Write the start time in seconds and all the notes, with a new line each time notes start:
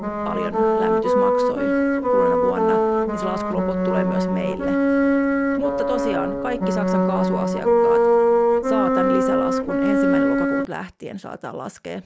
0.00 G#3
0.51 A3
1.02 B3
1.54 C#4
2.02 B3
2.55 A3
3.06 G#3
3.55 F#3
4.57 C#4
5.61 C#3
6.60 F#3
7.62 A#3
8.61 C4
9.67 C#4